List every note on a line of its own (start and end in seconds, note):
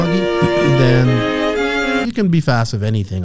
0.00 1.03 A#3
0.00 1.03 F4
0.00 1.04 A#4
0.00 1.03 D5
1.03 1.55 C4
1.03 1.54 D#4
1.03 2.05 G#4
1.03 1.55 D#5
1.55 2.05 C#4
1.55 1.82 C#4
1.55 2.05 F5
1.82 2.05 C4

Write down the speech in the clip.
buggy, then you, can be fast with anything.